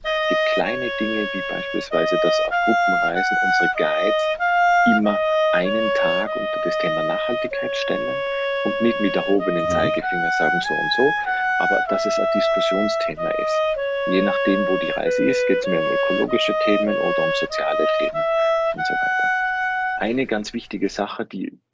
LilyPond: \new Staff \with { instrumentName = "clarinet" } { \time 4/4 \tempo 4 = 96 dis''4 cis''2 dis''4 | f''4 fis''4 dis''4 f''4 | dis''4 cis''4 dis''2 | cis''2. dis''4 |
fis''4 gis''4 fis''4 e''4~ | e''4 dis''4 cis''2 | b'4 cis''4 dis''4 cis''4 | dis''4 e''4 fis''2 | }